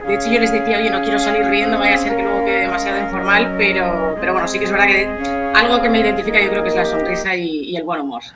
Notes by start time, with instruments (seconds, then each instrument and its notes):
0.00 bassoon C#3, viola C#4, trumpet G#4, flute F5
1.05 bassoon C#4
1.59 bassoon C4
2.08 bassoon A#3, trumpet A#4
2.60 bassoon G#3
3.10 bassoon F#3, flute D#5
4.16 bassoon G#3, viola C4, trumpet G#4
5.17 bassoon C#3, viola C#4, flute F5
5.67 viola C4
6.20 bassoon D#3, viola A#3, flute D#5
6.74 trumpet G4